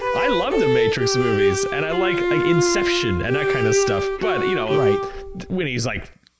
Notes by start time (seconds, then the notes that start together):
0.00 B4
0.51 A4
0.97 G4
1.89 F4
3.26 G4
4.20 F#4
4.67 G4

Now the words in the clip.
I love the Matrix movies, and I like like Inception and that kind of stuff. But you know, Right. when he's like.